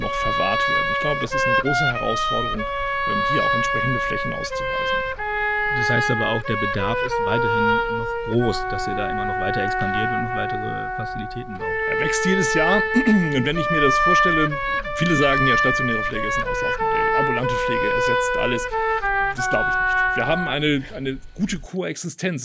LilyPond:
\new Staff \with { instrumentName = "oboe" } { \time 4/4 \tempo 4 = 93 cis''2 c''8 f''8 dis''4 | cis''2. c''4 | gis'2 cis''8 b'8 ais'4~ | ais'4 fis'2.~ |
fis'2 a'2~ | a'4 d''4. cis''8 d''4~ | d''4 cis''8 b'8 a'4 b'4~ | b'4 a'8 g'8 fis'2 | }